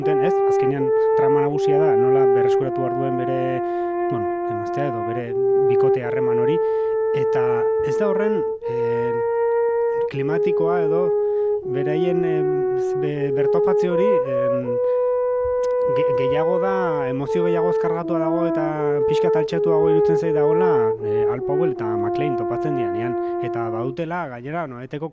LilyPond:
\new Staff \with { instrumentName = "horn" } { \time 4/4 \tempo 4 = 80 g'4 a'4 g'4. f'8~ | f'2. g'4 | a'2.~ a'8 ais'8~ | ais'4. gis'2 fis'8~ |
fis'4. gis'4 b'8 cis''8 b'8~ | b'2. a'4 | e'4 a'4 gis'4 a'4 | gis'8 fis'8 f'2. | }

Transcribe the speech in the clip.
duten, ez? Azkenean trama nagusia da, nola berreskuratu behar duen bere, bueno, emaztea edo bere bikote harreman hori, eta ez da horren eh, klimatikoa edo beraien eh, be- bertopatze hori en, ge, gehiago da, emozio gehiago ezkargatua dago eta pixka taltxatuago irutzen zait dagoela e, Al Powell eta McLean topatzen dianean. Eta badutela, gainera, noeteko